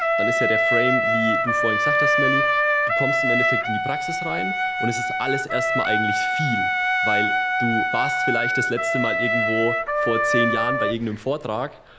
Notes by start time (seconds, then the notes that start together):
0.00 E5
1.46 D5
2.89 E5
3.63 F#5
5.48 E5
5.84 F#5
8.76 E5
9.86 D5